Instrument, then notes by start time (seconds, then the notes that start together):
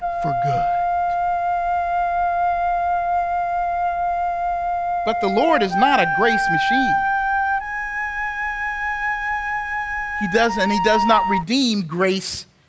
flute
0.00 F5
5.69 G5
7.60 G#5
10.46 A#5